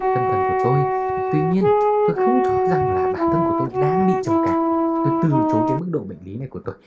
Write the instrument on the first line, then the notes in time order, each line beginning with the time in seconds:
saxophone
0.00 F#4
1.60 G#4
2.13 F#4
3.15 E4
3.70 F#4
4.22 E4
5.28 D#4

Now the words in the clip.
tâm thần của tôi. Tuy nhiên, tôi không cho rằng là bản thân của tôi đang bị trầm cảm. Tôi từ chối cái mức độ bệnh lý này của tôi.